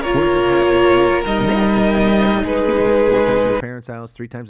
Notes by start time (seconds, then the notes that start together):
0.00 A#3 F4 A#4 C#5
1.25 G3 D#4 D#5
2.43 G#3 G#4 B4